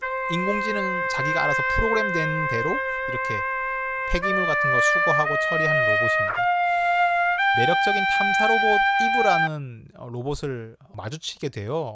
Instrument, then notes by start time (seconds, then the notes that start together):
trumpet
0.01 C5
4.22 D5
5.24 D#5
6.36 F5
7.38 G5